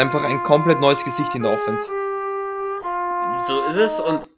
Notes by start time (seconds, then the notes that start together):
0.00 F4
1.39 G#4
1.87 G4
2.83 F4
3.74 D#4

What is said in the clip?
einfach ein komplett neues Gesicht in der Offense. So ist es. Und